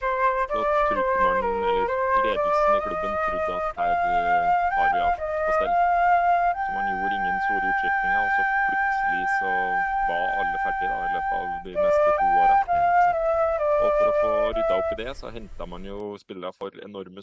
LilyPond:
\new Staff \with { instrumentName = "flute" } { \time 4/4 \tempo 4 = 128 c''4 d''4 c''4 ais'4 | c''4 d''4 dis''2 | f''2 g''8 f''8 dis''4 | f''2 g''2~ |
g''1~ | g''1~ | g''4 d''4 g''4 f''4 | e''4 d''2 e''4 | }